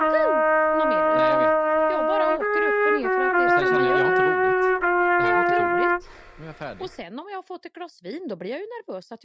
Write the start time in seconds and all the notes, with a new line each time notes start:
0.00 D#4
2.40 G#4
3.03 F#4
3.33 F4
3.61 F#4
4.81 F4